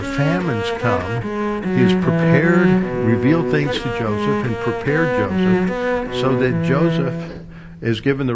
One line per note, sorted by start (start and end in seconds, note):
0.00 0.41 C#4
0.41 0.80 A#3
0.80 1.00 B3
1.01 1.21 A#3
1.22 1.62 G#3
1.64 2.03 F#3
2.03 2.42 E3
2.42 2.81 F#3
2.81 3.62 B2
3.65 3.75 B3
3.77 4.06 A#3
4.06 4.45 G#3
4.45 4.85 A#3
4.88 5.28 B3
5.28 5.68 F#3
5.68 6.06 B3
6.06 6.47 B2
6.49 7.30 E3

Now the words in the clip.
famines come, he has prepared, revealed things to Joseph and prepared Joseph so that Joseph is given the